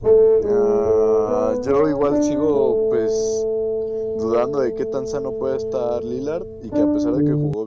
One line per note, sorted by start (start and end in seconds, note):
0.03 0.42 A3
0.42 0.84 G#3
0.84 1.26 A3
1.26 1.66 B3
1.66 2.08 C#4
2.11 2.52 D4
2.52 6.72 A3
6.72 7.13 D4
7.13 7.54 D3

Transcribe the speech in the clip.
Ah, yo igual sigo pues dudando de qué tan sano puede estar Lillard y que a pesar de que jugó